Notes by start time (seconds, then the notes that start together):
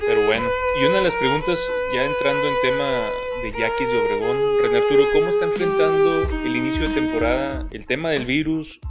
0.00 G#4
0.36 B4
1.07 A#4
1.40 B4
3.53 A#4
4.21 G#4
5.59 G4
6.29 D#4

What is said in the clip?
Pero bueno, y una de las preguntas, ya entrando en tema de Yaquis de Obregón, René Arturo, ¿cómo está enfrentando el inicio de temporada el tema del virus?